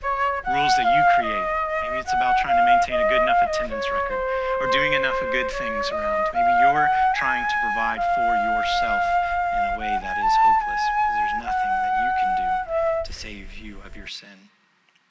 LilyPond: \new Staff \with { instrumentName = "flute" } { \time 4/4 \tempo 4 = 147 cis''4 fis''4 f''4 dis''4~ | dis''4 fis''4 f''4 dis''4 | f''8 dis''8 cis''4 c''2~ | c''4. cis''4 dis''4 f''8~ |
f''8 fis''4 gis''2 f''8~ | f''1 | fis''8 gis''8 a''4 gis''2 | fis''2. e''4 | }